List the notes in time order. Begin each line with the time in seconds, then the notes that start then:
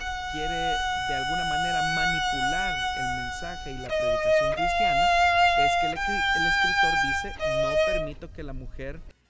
0.00 F#5
3.89 D#5
4.56 F5
5.95 G5
7.39 D#5